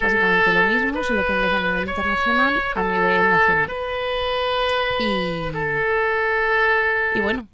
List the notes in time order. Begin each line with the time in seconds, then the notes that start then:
0.00 A4
0.94 B4
1.87 C#5
2.75 A4
3.68 B4
5.53 A4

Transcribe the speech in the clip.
básicamente lo mismo, solo que en vez de a nivel internacional, a nivel nacional. Y, y bueno,